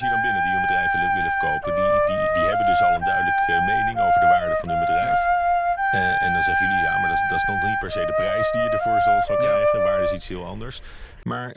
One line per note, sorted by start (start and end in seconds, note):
0.00 1.63 G5
1.63 2.07 D5
2.07 2.51 D#5
2.51 2.98 F5
3.00 3.93 G5
3.94 4.39 F5
4.39 4.62 D#5
4.66 5.76 F5
5.76 7.85 G5
7.88 8.79 D#5
8.79 9.26 F5
9.27 10.20 D5